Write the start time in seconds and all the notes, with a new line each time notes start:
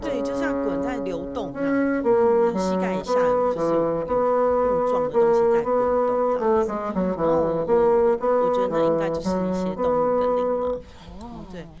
0.00 C#3
1.52 C#4
2.03 A#3
2.52 F#3
3.05 B3
3.55 E3
4.07 B3
5.12 A#3
5.63 B3
6.39 A3
6.67 G#3
6.94 F#3
7.16 E3
7.66 A#3
8.19 B3
8.68 E3
9.24 F#3
9.75 B3